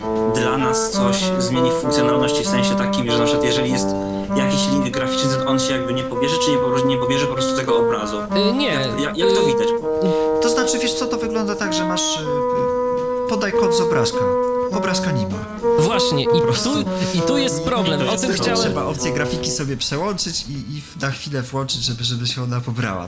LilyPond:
\new Staff \with { instrumentName = "bassoon" } { \time 4/4 \tempo 4 = 98 a,4 a8 g8 fis8 e8 d4 | g4 d4 g,4 g4 | c'2 b2 | c'8 ais8 gis8 g8 gis4 ais4 |
dis2. dis'4 | b2 ais4 b4 | fis4 gis8 ais8 b8 ais8 gis8 fis8 | e4 fis4 fis,4 b,4 | }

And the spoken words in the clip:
dla nas coś zmieni w funkcjonalności w sensie takim, że na przykład jeżeli jest jakiś link graficzny, on się jakby nie pobierze, czy nie, nie pobierze po prostu tego obrazu? Yy, nie. Jak, jak, jak to yy, widać? Bo... To znaczy, wiesz co, to wygląda tak, że masz yy, podaj kod z obrazka. Obrazka nie ma. Właśnie, i tu, i tu jest problem. o tym chciałem. Trzeba opcję grafiki sobie przełączyć i, i na chwilę włączyć, żeby, żeby się ona pobrała,